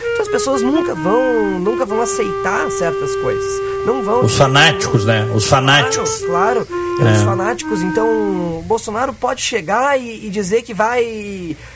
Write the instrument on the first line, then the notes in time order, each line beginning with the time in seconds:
clarinet
0.00 A#4
0.24 G#4
0.51 G4
0.71 F4
0.92 D#4
1.61 F4
1.86 G4
5.76 A4
6.19 G4
6.68 F4
7.58 D#4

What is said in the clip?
Então as pessoas nunca vão, nunca vão aceitar certas coisas. Não vão. Os fanáticos, nenhum. né? Os fanáticos. Claro, claro. É, É. os fanáticos. Então, o Bolsonaro pode chegar e, e dizer que vai